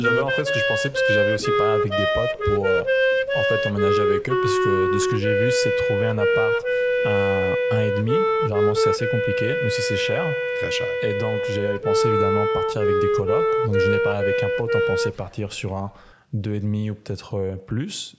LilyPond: \new Staff \with { instrumentName = "clarinet" } { \time 4/4 \tempo 4 = 127 ais'8 c''8 cis''4 c''4 gis'4 | dis''4 gis'8 ais'8 c''4 cis''4 | gis'4 fis'2 b'4~ | b'4 ais'4 b'2~ |
b'4 a'4 gis'8 a'8 b'4~ | b'1~ | b'4 a'2 gis'4 | a'4 ais'4 b'4 ais'4 | }